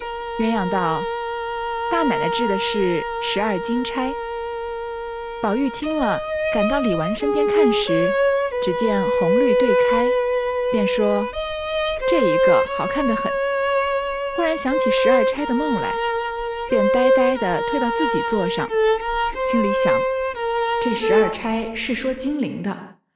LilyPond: \new Staff \with { instrumentName = "violin" } { \time 4/4 \tempo 4 = 90 ais'1~ | ais'1~ | ais'8. dis''2 gis'4 cis''16~ | cis''8. b'2.~ b'16~ |
b'4 dis''4 c''4 cis''4~ | cis''2 c''4 ais'4~ | ais'4 c''4 ais'2 | a'8 ais'8 c''4. ais'4 a'8 | }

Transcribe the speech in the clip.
鸳鸯道：“大奶奶制的是十二金钗。宝玉听了，赶到李纨身边看时，只见红绿对开，便说：“这一个好看的很。”忽然想起十二钗的梦来，便呆呆的退到自己座上，心里想：这十二钗是说金陵的，